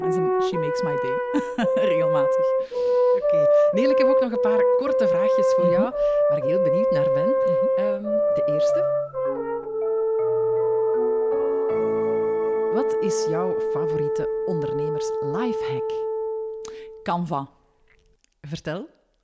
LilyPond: \new Staff \with { instrumentName = "horn" } { \time 4/4 \tempo 4 = 112 fis'4 b'2 c''4~ | c''4 b'4 d''4 c''4 | b'4 c''2 d''4 | c''2. d''4~ |
d''4 c''8 ais'8 a'2~ | a'1~ | a'1~ | a'1 | }